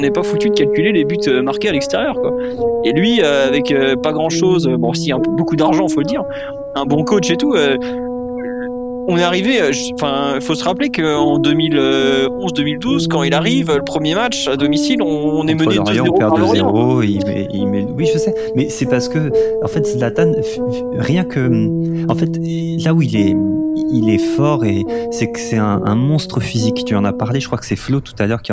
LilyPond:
\new Staff \with { instrumentName = "tuba" } { \time 4/4 \tempo 4 = 70 gis2 cis'8 b8 ais4 | b4 e4 e'8 dis'8 cis'4 | b1~ | b4 e'4 b4 e4 |
cis'4 d'4 dis'4 e'8 dis'8 | cis'8 b8 a4 b8 a8 gis8 a8 | b4 e2 dis'4 | e'4 ais4 fis4 b4 | }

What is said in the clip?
n'est pas foutu de calculer les buts euh, marqués à l'extérieur, quoi. Et lui, euh, avec pas grand chose, bon, si, un, beaucoup d'argent, faut le dire, un bon coach et tout, on est arrivé, euh, enfin, il faut se rappeler qu'en 2011-2012, quand il arrive, le premier match à domicile, on, est mené 2-0 par Lorient. Il met, il met, oui, je sais, mais c'est parce que, en fait, Zlatan, rien que, en fait, là où il est, il est fort et c'est que c'est un, monstre physique. Tu en as parlé, je crois que c'est Flo tout à l'heure qui